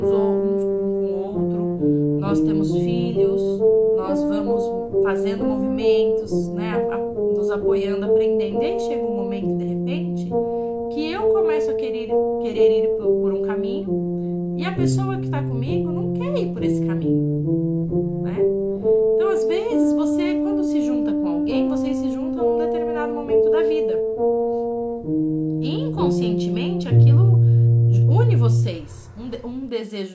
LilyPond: \new Staff \with { instrumentName = "tuba" } { \time 4/4 \tempo 4 = 67 g4. f8 d8 dis8 f8 g8 | a8 d'8 ais8 g8 c'8 a8 f8 ais8 | gis8 g8 a8 ais4 f4 ais8~ | ais8 a4 ais8 a8 g4 f8~ |
f8 c4 f4 e8 d8 e8 | f8 g8 a4 d'2 | c'4 ais4 a4 ais4 | dis4 f4 ais,2 | }